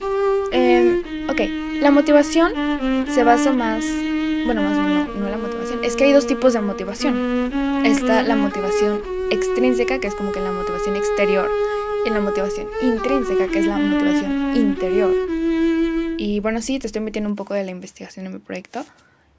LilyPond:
\new Staff \with { instrumentName = "viola" } { \time 4/4 \tempo 4 = 118 g'4 f'4 dis'2~ | dis'4 d'8 c'8 d'4 dis'4~ | dis'4 d'4 ais2~ | ais4.~ ais16 b4 cis'4 b16~ |
b16 cis'8 gis'4 fis'2 gis'16~ | gis'1~ | gis'4 a'8 g'8 fis'8 e'8 d'4 | cis'4 fis'4 e'2 | }